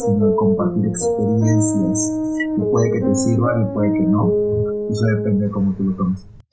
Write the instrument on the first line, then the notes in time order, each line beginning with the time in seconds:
tuba
0.00 A#3
0.19 A3
0.58 F3
1.00 A#3
1.41 D#4
2.59 G#3
3.01 C4
3.42 C#4
3.78 D#4
4.21 G#3